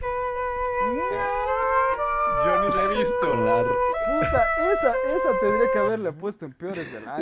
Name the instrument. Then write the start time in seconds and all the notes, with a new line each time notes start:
flute
0.01 B4
1.46 C5
1.97 D5
2.95 B4
3.93 E5
4.92 C5